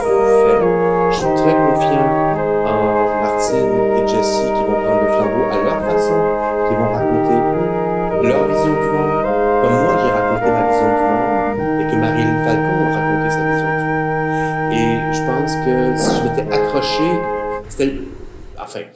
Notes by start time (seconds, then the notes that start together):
0.00 A#3 A#4 D#5
0.06 G3
0.59 F3 G#4 C#5
1.19 D#3 D#4 G4 C5
1.78 C#5
2.30 G#3 G#4
2.36 C5
3.47 G3 A#4
4.65 D#5
5.22 C#5
5.81 G#3 G#4 C5
6.96 D#3 G4 A#4
7.53 F3 G#4
8.10 G3 A#4 D#5
9.22 G#3 C5 F5
10.40 A#3 D4 A#4
11.54 D#3 D#4 G5
16.44 G#3 G#4 C5